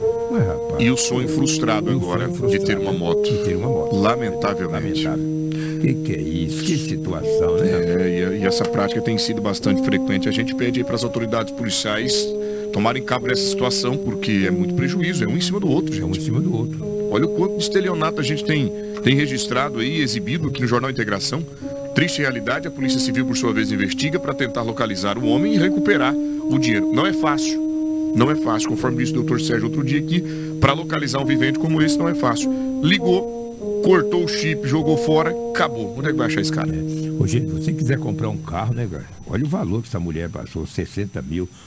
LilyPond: \new Staff \with { instrumentName = "tuba" } { \time 4/4 \tempo 4 = 50 ais4 dis8 f8 g8 gis8 ais4 | dis2 a4 ais4 | c'4 cis'4 gis4 g4 | f4 dis4 gis2~ |
gis4 cis4 cis'4 c'4 | cis'4 d'4 dis'2 | dis2 dis'8 d'8 c'8 ais8 | gis4 ais4 dis2 | }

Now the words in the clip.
Mas, rapaz. E o sonho frustrado e o agora sonho frustrado, de ter uma moto. De ter uma moto. Lamentavelmente. Lamentável. Que que é isso? Que situação, né? É, e, e essa prática tem sido bastante frequente. A gente pede para as autoridades policiais tomarem cabo dessa situação, porque é muito prejuízo, é um em cima do outro, gente. É um em cima do outro. Olha o quanto de estelionato a gente tem, tem registrado aí, exibido aqui no Jornal Integração. Triste realidade, a Polícia Civil, por sua vez, investiga para tentar localizar o homem e recuperar o dinheiro. Não é fácil. Não é fácil, conforme disse o doutor Sérgio outro dia aqui, para localizar um vivente como esse não é fácil. Ligou, cortou o chip, jogou fora, acabou. Onde é que vai achar esse cara? Ô, gente, se você quiser comprar um carro, né, cara? Olha o valor que essa mulher passou, 60 mil,